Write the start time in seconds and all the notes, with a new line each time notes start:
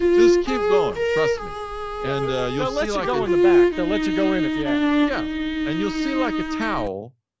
0.00 F4
0.46 G#4
0.95 A#4
1.37 G#4
3.01 G4
3.12 F#4
3.26 F4
3.71 D#4
4.64 D4
5.11 D#4